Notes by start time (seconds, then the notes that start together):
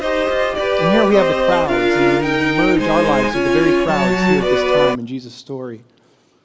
0.00 D#4 G4 C5 D#5
0.29 F4
0.55 G4 B4 D5
1.11 C4 C5 D#5
1.66 D4 F4 A#4 F5
2.21 D#4 G5
2.77 G#3 C5 G#5
3.32 C#4 F4 C#5
3.87 F#3 F#4 A5
4.41 B3 B4 D5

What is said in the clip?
And here we have the crowds, and we merge our lives with the very crowds here at this time in Jesus' story.